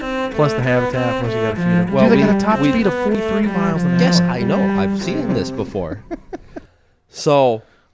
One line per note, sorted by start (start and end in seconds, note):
0.00 0.31 C4
0.32 0.63 A3
0.64 0.93 B3
0.93 1.24 C4
1.24 1.56 A3
1.56 1.87 F3
1.88 2.51 G3
2.53 2.82 C4
2.82 3.12 B3
3.12 3.43 A3
3.45 3.73 G3
3.73 4.36 F3
4.37 4.99 G3
5.03 5.65 C3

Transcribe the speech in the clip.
Plus the habitat. Plus you got to feed them. Well, Dude, they we- got a top we- speed of 43 miles an Yes, hour. Yes, I know. I've seen this before. so